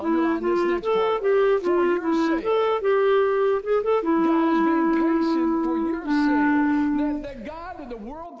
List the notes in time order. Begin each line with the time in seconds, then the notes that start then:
0.00 E4
0.40 F4
0.81 A4
1.21 G4
1.61 F4
2.00 E4
2.41 A4
2.81 G4
3.62 G#4
3.83 A4
4.03 E4
6.03 D4